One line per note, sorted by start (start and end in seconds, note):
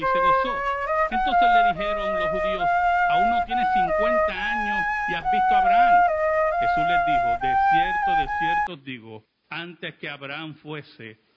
0.01 0.44 C5
0.44 0.86 C#5
0.86 1.08 D#5
1.10 1.30 F#5
1.30 1.74 F5
1.75 2.58 D#5
2.58 3.45 F5
3.48 3.87 F#5
3.87 4.30 D#5
4.34 5.21 G#5
5.22 5.64 F#5
5.64 6.08 F5
6.08 6.51 D#5
6.51 7.38 F5
7.40 7.83 G5
7.83 8.02 G#5
8.02 8.24 G5
8.26 8.67 G#5